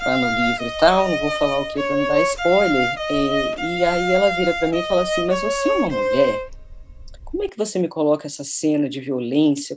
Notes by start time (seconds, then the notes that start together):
0.00 F5
0.58 D#5
1.76 C#5
2.37 F5
2.96 D#5
3.57 F5
4.72 D#5
5.30 C#5
5.90 C5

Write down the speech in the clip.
Lá no livro e tal, não vou falar o que para não dar spoiler. E, e aí ela vira para mim e fala assim: Mas você é uma mulher? Como é que você me coloca essa cena de violência?